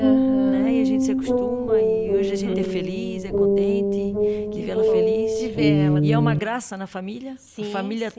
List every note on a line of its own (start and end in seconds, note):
0.00 1.23 C4
1.26 1.67 B3
1.67 2.07 A3
2.07 2.46 G3
2.46 3.28 F#3
3.32 4.13 G3
4.13 4.73 G#3
4.73 5.55 A3
5.56 6.38 D3